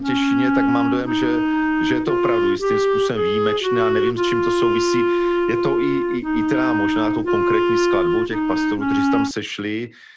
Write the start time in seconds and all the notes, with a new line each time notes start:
0.00 C#4
1.03 D#4
2.05 F4
2.59 G4
3.13 G#4
3.60 F#4
4.14 F4
6.21 D#4
7.24 F4
8.29 D#4
8.77 C#4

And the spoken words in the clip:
těšině, tak mám dojem, že, že je to opravdu jistým způsobem výjimečné a nevím, s čím to souvisí. Je to i, i, i teda možná tou konkrétní skladbou těch pastorů, kteří tam sešli.